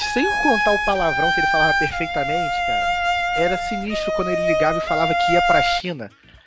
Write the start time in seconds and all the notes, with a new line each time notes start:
0.00 G#5
0.95 G5
1.91 F5
3.89 D#5
4.86 F5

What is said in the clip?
sem contar o palavrão que ele falava perfeitamente, cara, era sinistro quando ele ligava e falava que ia pra China.